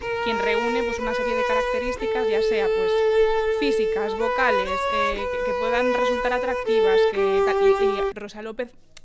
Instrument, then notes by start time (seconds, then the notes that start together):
violin
0.01 A#4
0.98 B4
1.99 A4
4.19 B4
4.66 C#5
5.17 B4
6.64 A4
7.15 G4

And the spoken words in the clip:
quien reúne pues una serie de características, ya sea pues físicas, vocales, eh, que, puedan resultar atractivas, que tal. Y, Rosa López